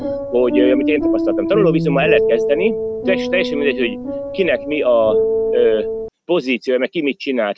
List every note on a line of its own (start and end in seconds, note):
0.00 0.49 C#4
0.49 0.99 D4
1.01 1.51 E4
1.51 2.02 E3
2.03 3.03 A3
3.03 4.04 B3
4.04 5.06 C#4
5.07 6.08 A3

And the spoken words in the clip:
hogy amit én tapasztaltam, tanuló vízummal el lehet kezdeni, teljesen mindegy, hogy kinek mi a ö, pozíció, meg ki mit csinált.